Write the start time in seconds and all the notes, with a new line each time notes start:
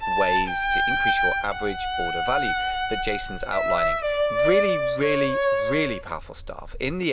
0.00 A5
0.46 G5
1.51 F#5
3.51 E5
4.01 D5
5.01 C#5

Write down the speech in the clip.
ways to increase your average order value that Jason's outlining. Really, really, really powerful stuff. In the